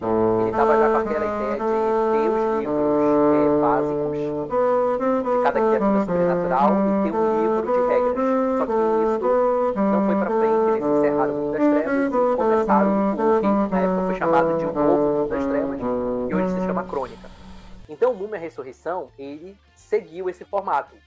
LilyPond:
\new Staff \with { instrumentName = "bassoon" } { \time 4/4 \tempo 4 = 114 a,4 a4 gis4 a4~ | a4 d2.~ | d8 b4 c'8 b8 a8 g8 f8~ | f8 g4 a4 b4 c'8~ |
c'8 a4 b4 g4 a8~ | a8 d4. d'8 cis'8 b8 a8 | g4 a8 g8 fis4 e4 | d4 cis4 b,4 fis4 | }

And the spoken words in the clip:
Ele estava já com aquela ideia de ter os livros é, básicos de cada criatura sobrenatural e ter um livro de regras. Só que isso não foi para frente, eles encerraram o Mundo das Trevas e começaram o que na época foi chamado de o Novo Mundo das Trevas, que hoje se chama Crônica. Então, o Múmia Ressurreição, ele seguiu esse formato.